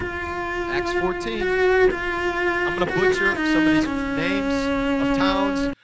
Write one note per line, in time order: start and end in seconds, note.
0.00 1.41 F4
1.41 1.89 F#4
1.90 2.86 F4
2.89 3.13 F#4
3.13 3.36 F4
3.36 3.84 D#4
3.85 5.73 C#4